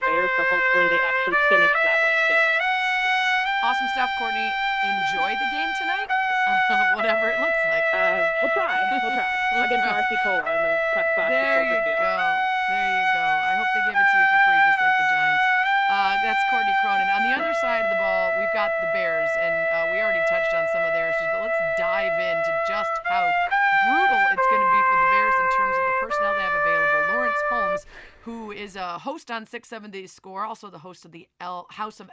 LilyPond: \new Staff \with { instrumentName = "trumpet" } { \time 4/4 \tempo 4 = 69 c''4. d''8 e''4 fis''4 | g''2. fis''4 | e''2 fis''2 | e''2 fis''2 |
g''4 fis''4 g''2 | e''1~ | e''2~ e''8 f''8 g''4 | c''2 d''2 | }